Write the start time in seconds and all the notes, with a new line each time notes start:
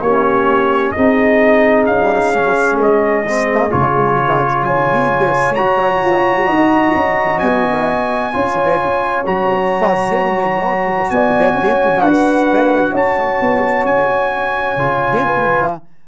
0.00 A#3 C#4 G4 C#5
0.91 C4 D#4 G#4 D#5
1.86 C#4 F5
2.33 C#4
2.77 G#3 D#5
3.27 C4
3.70 C#3 F4 C#5
4.63 C#5 G#5
5.55 F#4 A#5
6.02 F4
6.46 D#4 D#5
6.95 C#4
7.38 B3 G#5
8.32 C#4 F4 C#5
9.26 F#3 F#4 A#5
11.10 B3 D5 G#5
11.54 C#4 C#5
12.00 D4 B4 F#5
12.92 C#4 C#5 A5
13.40 B3
13.84 C#4 G#5
14.76 C#3 F4
15.24 B4